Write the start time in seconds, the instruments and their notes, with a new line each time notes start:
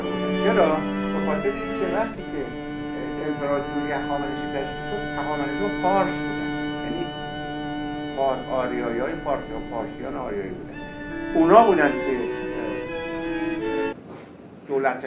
0.00 cello F#3, viola D4, violin A4 D5
0.73 cello G3, violin B4 E5
1.41 cello A3, viola C#4, violin A4
2.15 cello D3, viola D4, violin F#5
10.71 cello D4, violin A5
11.08 viola E4
11.44 viola F#4, violin D5
11.81 violin C5
12.16 cello D#4, violin B4
12.87 viola E4, cello E4, violin G#5
13.23 cello D#4
13.58 cello C#4, violin A4 A5